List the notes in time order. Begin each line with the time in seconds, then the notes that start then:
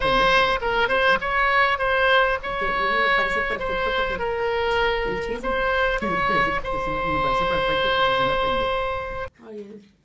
0.00 C5
0.61 A#4
0.88 C5
1.20 C#5
1.78 C5
2.42 C#5
3.59 C5
4.18 A#4
5.42 C5
6.00 C#5
6.63 C5